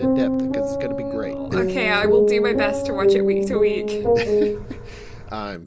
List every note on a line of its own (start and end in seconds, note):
0.00 0.50 C4
0.50 1.51 C#4
1.51 2.01 F#3
2.02 2.52 G#3
2.54 3.00 C#4
3.00 3.50 G3
3.53 4.04 G#3
4.05 4.26 A#3
4.26 4.51 G#3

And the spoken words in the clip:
in depth because it's gonna be great. Okay, I will do my best to watch it week to week. I'm